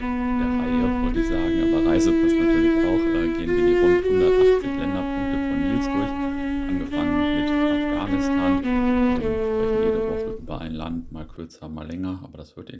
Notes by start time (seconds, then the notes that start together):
0.00 B3
1.14 E4
3.46 F4
4.02 F#4
4.60 C#4
6.90 D4
8.07 C#4
8.63 B3
9.21 A3